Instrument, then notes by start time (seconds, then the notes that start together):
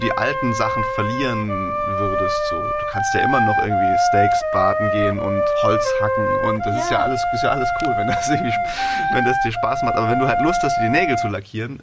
flute
0.00 C5
1.47 D5
2.92 G5
3.68 F5
4.40 D#5
5.15 D5
5.84 C5
6.58 F5
8.76 G5
9.53 F5